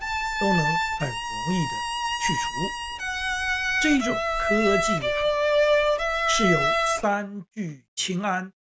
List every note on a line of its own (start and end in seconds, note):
0.00 1.00 A5
1.00 2.99 A#5
2.99 3.99 F#5
4.00 5.00 E5
5.01 5.98 D5
5.98 6.98 E5